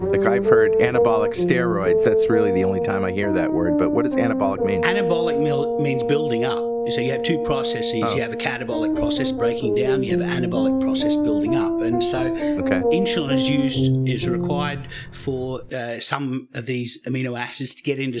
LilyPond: \new Staff \with { instrumentName = "tuba" } { \time 4/4 \tempo 4 = 131 g4 a4 ais4 f4 | a4 ais2 dis'4 | d'4 c'4 ais2~ | ais1~ |
ais2. dis'8 d'8 | c'8 ais8 gis8 g8 f4 c'4 | d'4 e'4 f'8 e'8 d'8 c'8 | ais4 c'4 c4 f4 | }